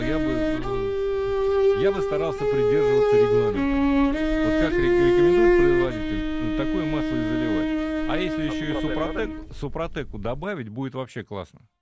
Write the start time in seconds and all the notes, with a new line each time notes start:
0.00 D#4
0.63 G4
2.38 G#4
3.55 C#4
4.13 D#4
4.71 F4
5.89 D#4